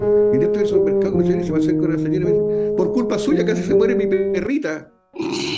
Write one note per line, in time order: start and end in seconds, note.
0.00 0.71 G#3
0.71 1.08 G3
1.12 1.47 F3
1.47 2.21 D#3
2.23 3.30 G#3
3.30 3.67 F3
3.68 4.42 G3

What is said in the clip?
Y en esto del supermercado, y se me acerca una señora y me dice, por culpa suya casi se muere mi perrita.